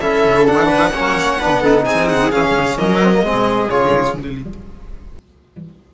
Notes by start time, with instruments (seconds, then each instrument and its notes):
0.00 cello C#4, trombone E4, viola A4, violin E5
0.45 trombone D4, cello D4, violin F#5
0.68 viola B4
0.91 cello A#3, trombone C#4, viola C#5
1.39 cello B3, trombone D4, viola B4
1.60 trombone D#4, viola A4
1.84 cello C4, viola G#4, violin G#5
2.08 violin F#5
2.31 trombone C#4, cello C#4, violin F5
2.77 cello F#3, viola A#4, violin D#5
3.01 trombone C4
3.12 trombone A#3
3.22 cello G#3, trombone C4, viola G#4
3.70 cello C#3, trombone F4, violin C#5